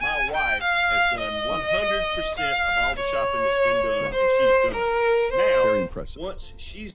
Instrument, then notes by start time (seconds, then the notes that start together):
violin
0.00 G#5
0.33 G5
0.60 F5
1.17 D#5
2.36 F5
2.96 C#5
4.11 C5
4.72 A#4
5.30 C5